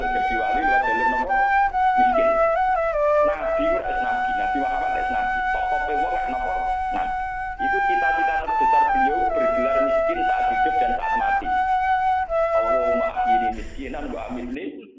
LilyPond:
\new Staff \with { instrumentName = "flute" } { \time 4/4 \tempo 4 = 142 fis''4. g''8 a''4 g''4 | fis''4 e''4 fis''8 e''8 d''4 | e''4 fis''2.~ | fis''1~ |
fis''2 g''2 | a''4 g''8 fis''8 e''2 | fis''2 a''8 g''8 fis''4~ | fis''4 e''2 fis''4 | }